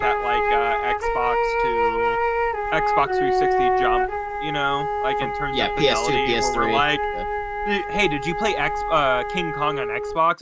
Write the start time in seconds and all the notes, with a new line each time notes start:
0.00 G#4
1.01 A#4
2.53 G#4
3.05 F#4
4.07 G#4